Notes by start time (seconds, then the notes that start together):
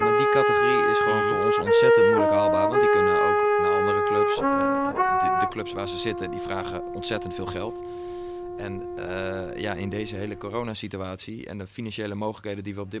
0.00 G#4
1.65 A#4
2.17 D#4
2.72 G#4
4.40 C#4
4.96 F#4
5.50 F4